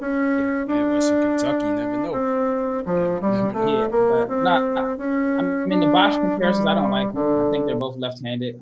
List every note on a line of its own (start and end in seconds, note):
0.00 0.67 C#4
0.67 2.09 D4
2.12 2.83 C4
2.85 3.20 F3
3.20 3.53 G3
3.53 3.88 A3
3.91 4.26 A#3
4.27 4.97 C4
4.97 5.69 C#4
5.69 6.40 D4
6.40 7.12 G3
7.14 7.81 D3